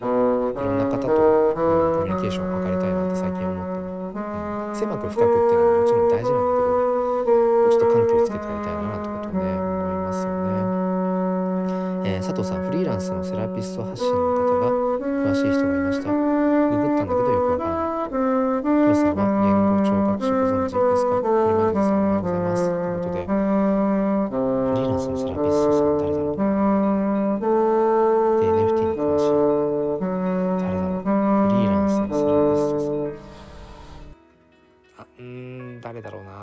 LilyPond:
\new Staff \with { instrumentName = "bassoon" } { \time 4/4 \tempo 4 = 58 b,8 cis8 dis8 e8 fis2 | gis4 ais4 b4 ais4 | gis4 fis2.~ | fis4. b4 cis'4 d'8~ |
d'8 b8 e'8 c'8 d'8 g4 c'8 | b8 a8 g8 f4 g4 c8~ | c8 d4 g4 a4. | d4 fis4 g4 d4 | }